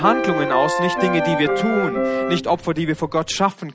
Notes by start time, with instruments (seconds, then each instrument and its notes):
0.00 tuba E4, trombone G4, horn C5, trumpet G5
0.47 trombone F4, tuba F4, trumpet A5
0.94 tuba B3, horn D5, trumpet G5
1.19 trombone D4
1.43 tuba G3, trombone G4, horn C5, trumpet F5
1.68 horn B4
1.93 tuba C4, horn C5, trumpet E5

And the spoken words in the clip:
Handlungen aus, nicht Dinge, die wir tun, nicht Opfer, die wir vor Gott schaffen